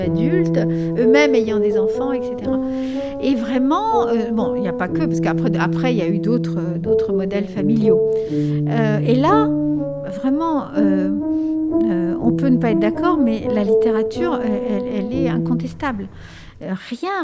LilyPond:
\new Staff \with { instrumentName = "tuba" } { \time 4/4 \tempo 4 = 123 e2 a4 gis8 a8 | b4 c'4 cis'2 | ais4 b4 e2~ | e2 a8 g8 fis8 d8 |
a4 d2 d'4 | cis'2 d'4 dis'4 | e'4 e4 e'8 dis'8 cis'8 b8 | a4 b2 e4 | }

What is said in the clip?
adultes, eux-mêmes ayant des enfants, etc. Et vraiment, euh, bon, il n'y a pas que, parce qu'après, après, il y a eu d'autres, euh, modèles familiaux. Euh, et là, vraiment, on peut ne pas être d'accord, mais la littérature, elle, est incontestable. Rien,